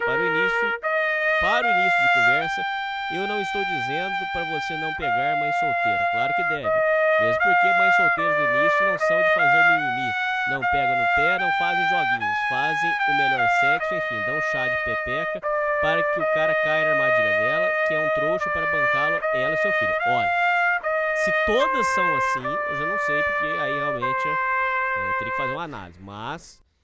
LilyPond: \new Staff \with { instrumentName = "trumpet" } { \time 4/4 \tempo 4 = 75 ais'4 dis''4 f''4 g''4~ | g''2~ g''16 f''4.~ f''16~ | f''16 dis''4 f''4 d''4 dis''8 f''16~ | f''16 fis''4 f''4 g''4 gis''8.~ |
gis''16 g''8 f''8 dis''2 d''8.~ | d''16 dis''2~ dis''8. d''4 | dis''4 f''4 dis''4 c''4 | d''2 c''2 | }